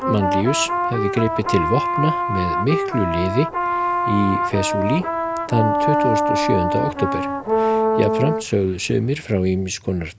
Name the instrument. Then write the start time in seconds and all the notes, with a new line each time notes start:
trombone
0.00 C4
0.19 D4
0.44 E4
0.68 F4
0.92 G4
1.16 E4
1.45 F4
2.68 G4
2.90 E4
3.53 F4
4.52 D#4
5.02 E4
5.49 D4
6.94 C#4
7.46 A3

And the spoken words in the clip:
Manlius hefði greipið til vopna með miklu liði í Fesúli þann 27. oktober. Jáframt sögðu sömur frá ímiskonar